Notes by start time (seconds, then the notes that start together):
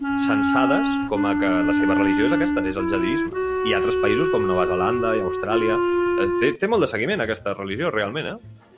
0.00 C#4
1.13 D4
2.74 E4
3.31 F#4
5.47 F4